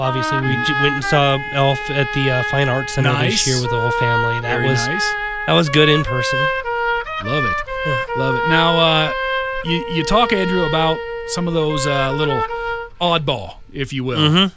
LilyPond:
\new Staff \with { instrumentName = "oboe" } { \time 4/4 \tempo 4 = 149 dis'4 gis'4. g'8 gis'4~ | gis'1~ | gis'4 ais'2 gis'4~ | gis'2 cis''4 c''4~ |
c''8 ais'4 dis''8 d''4 c''4 | ais'2 c''2 | ais'1~ | ais'4 c''4 ais'8 a'8 ais'4 | }